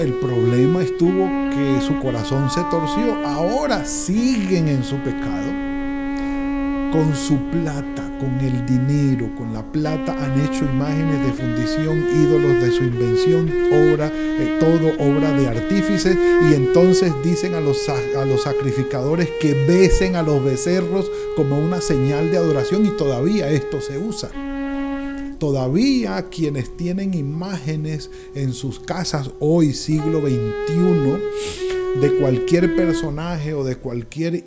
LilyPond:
\new Staff \with { instrumentName = "viola" } { \time 4/4 \tempo 4 = 58 fis'4 cis'4 d'2 | cis'1~ | cis'4. c'4 cis'8 dis'8 f'8~ | f'8 fis'8 f'8 dis'4 cis'8 dis'8 f'8 |
fis'8 gis'2 ais'4 gis'8~ | gis'2.~ gis'8 cis'8~ | cis'8 fis'2.~ fis'8~ | fis'4 gis'4. fis'4 e'8 | }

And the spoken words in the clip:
el problema estuvo que su corazón se torció. Ahora siguen en su pecado con su plata, con el dinero, con la plata han hecho imágenes de fundición, ídolos de su invención, obra, eh, todo obra de artífices. Y entonces dicen a los, a los sacrificadores que besen a los becerros como una señal de adoración y todavía esto se usa. Todavía quienes tienen imágenes en sus casas hoy, siglo XXI, de cualquier personaje o de cualquier